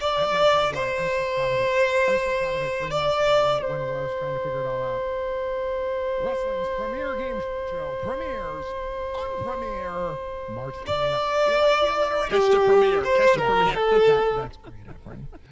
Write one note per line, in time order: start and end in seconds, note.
0.00 0.72 D5
0.74 2.90 C5
2.90 3.61 D5
3.61 10.84 C5
10.86 12.29 D5
12.29 13.02 G4
13.04 13.37 C5
13.37 13.73 A#4
13.73 14.46 A4